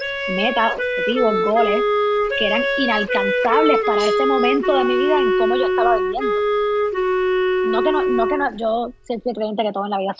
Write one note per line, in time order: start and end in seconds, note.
0.00 0.77 C#5
0.78 1.15 B4
1.15 1.53 A4
1.54 2.30 G#4
2.30 3.07 C#5
3.08 3.47 B4
3.49 3.83 A4
3.83 4.59 G#4
4.61 6.15 F#4
6.18 6.92 G#4
6.92 8.46 F#4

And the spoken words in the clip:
metas, objetivos, goles que eran inalcanzables para ese momento de mi vida en cómo yo estaba viviendo. No que no, no que no, yo soy creyente que todo en la vida es